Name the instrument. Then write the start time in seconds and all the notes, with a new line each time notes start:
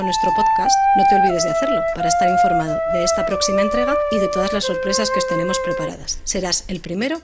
flute
0.00 A5
0.64 G5
1.29 E5
1.97 F5
2.65 E5
3.29 D5
4.62 C5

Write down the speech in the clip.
a nuestro podcast, no te olvides de hacerlo para estar informado de esta próxima entrega y de todas las sorpresas que os tenemos preparadas. Serás el primero